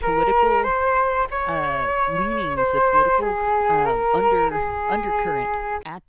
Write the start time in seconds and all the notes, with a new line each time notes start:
0.02 A#4
0.63 C5
1.30 C#5
2.56 C5
3.21 G#4
3.85 A#4
4.50 G#4